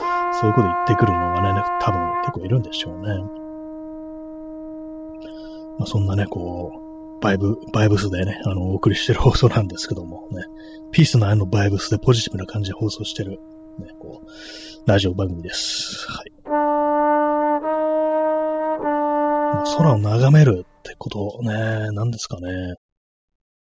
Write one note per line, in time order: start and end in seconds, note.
0.00 2.34 F4
2.34 16.45 D#4
16.47 17.61 D4
17.61 18.79 D#4
18.82 19.99 D4